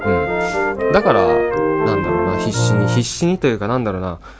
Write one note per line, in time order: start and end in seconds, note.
0.00 0.26 A3
0.00 0.26 C4
0.00 0.27 C5
0.00 0.76 F5
0.26 0.51 F3
0.26 0.51 D#4
0.26 0.52 A4
0.51 0.77 G3
0.51 0.75 D4
0.51 0.75 A#4
0.75 1.00 A3
0.75 1.01 C4
0.75 1.00 C5
0.75 1.00 D#5
1.00 1.50 A#3
1.00 1.77 A#3
1.00 1.51 F4
1.00 1.26 D5
1.27 1.50 D#5
1.50 2.03 D#3
1.50 2.02 G4
1.50 2.51 C5
1.77 1.88 A3
1.88 2.01 G3
2.03 2.53 F3
2.03 2.54 A3
2.03 2.28 F4
2.30 2.53 D#4
2.53 3.03 A#2
2.53 3.04 F3
2.53 3.03 D4
2.53 3.03 A#4